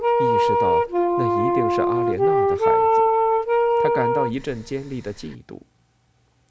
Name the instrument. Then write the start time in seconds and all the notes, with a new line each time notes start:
saxophone
0.00 A#4
0.87 F4
2.15 G4
2.58 A4
3.45 A#4